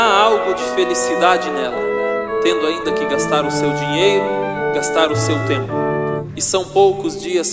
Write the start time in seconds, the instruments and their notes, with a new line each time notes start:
0.00 tuba A#3, trombone F#4, horn C#5, trumpet F#5
0.29 trumpet E5
0.58 tuba B3, horn B4, trumpet D#5
1.13 tuba F#3
1.42 horn A4
1.69 tuba G#3, trombone E4, horn B4, trumpet E5
2.27 tuba A3, horn A4, trumpet C#5
2.83 tuba F#3, trombone A3, trumpet D5
3.13 tuba E3
3.40 tuba D3, trombone D4, trumpet F#5
3.95 tuba G3, horn B4, trumpet E5
4.26 trumpet F#5
4.41 trumpet G5
4.53 tuba A3, horn A4, trumpet F#5
5.08 tuba A2, trombone C#4, trumpet E5
5.40 horn G4
5.67 tuba D3, trombone A3, horn F#4, trumpet D5